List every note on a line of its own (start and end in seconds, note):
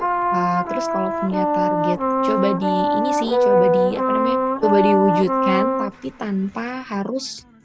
0.00 0.65 F4
0.65 1.31 E4
1.31 1.97 D4
1.97 2.60 C4
2.60 3.26 D4
3.28 3.94 B3
3.96 4.60 C4
4.60 5.25 D4
5.25 5.91 C4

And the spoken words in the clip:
Uh, terus kalau punya target coba di ini sih coba di apa namanya coba diwujudkan tapi tanpa harus